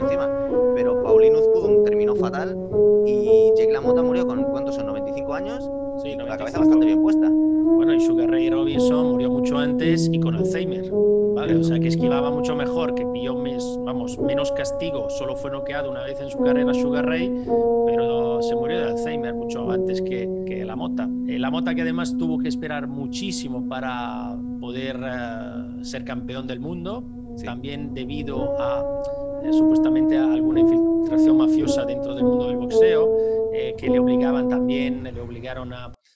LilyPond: \new Staff \with { instrumentName = "tuba" } { \time 4/4 \tempo 4 = 55 cis'8 b8 a8 gis8 fis8 gis8 a8 b8 | cis'2 dis'4 e'4 | b4 e8 fis8 gis8 e8 b4~ | b4 cis'2 b4 |
ais2 fis4 b4~ | b1~ | b2 cis'4 dis'4 | e'8 dis'8 cis'8 b8 a4 b4 | }